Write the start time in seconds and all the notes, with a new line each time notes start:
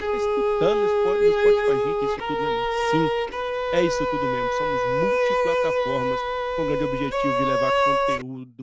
0.00 G#4
2.19 A#4
3.32 B4
7.11 C#5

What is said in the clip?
está escutando no Spotify, gente, isso tudo mesmo. Sim, é isso tudo mesmo. Somos multiplataformas com o grande objetivo de levar conteúdo